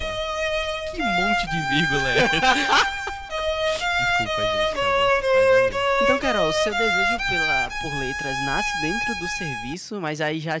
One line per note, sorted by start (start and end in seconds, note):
0.00 0.96 D#5
0.98 1.46 F5
1.46 3.29 G5
3.29 3.78 D#5
3.80 4.25 F5
4.25 4.74 D#5
4.75 5.21 C#5
5.21 5.70 C5
5.71 6.20 C#5
6.22 6.71 D#5
6.71 7.18 F5
7.18 7.67 G5
7.70 9.74 G#5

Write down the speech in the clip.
Marcos. Que monte de vírgula é essa? Desculpa, gente, tá bom? Mas amém. Então, Carol, o seu desejo pela, por letras nasce dentro do serviço, mas aí já